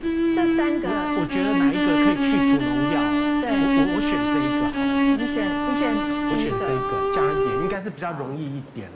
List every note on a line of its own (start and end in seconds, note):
0.03 0.85 E4
0.85 1.28 D4
1.29 1.72 C#4
1.73 2.15 D4
2.15 2.59 C#4
2.59 3.45 D4
3.47 3.86 C#4
3.86 4.72 D4
4.73 5.16 C#4
5.18 6.48 D4
6.48 7.75 G4